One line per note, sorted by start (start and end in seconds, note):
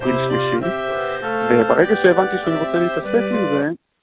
0.00 0.58 C3
0.00 0.31 E4
0.00 0.60 G4
0.00 0.29 C5
0.29 0.62 F4
0.29 0.59 D5
0.58 0.88 C4
0.58 1.21 G4
0.58 1.80 C5
0.58 1.20 E5
0.93 1.21 B3
1.21 1.82 A3
1.21 1.82 A4
1.21 1.79 F5
1.79 2.44 B3
1.79 3.31 G4
1.79 2.71 D5
1.79 2.09 G5
2.13 2.43 F#5
2.43 3.02 C4
2.43 3.03 E5
2.72 3.02 C5
3.02 3.62 G3
3.02 3.63 B4
3.02 3.63 D5
3.31 3.61 F4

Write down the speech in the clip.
גיל שלישי. וברגע שהבנתי שאני רוצה להתעסק עם זה,